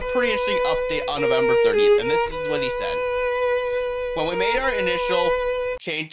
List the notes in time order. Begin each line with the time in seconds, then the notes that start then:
0.00 B4
1.16 A#4
1.73 G#4
2.00 A#4
2.31 B4
4.30 A#4
4.62 B4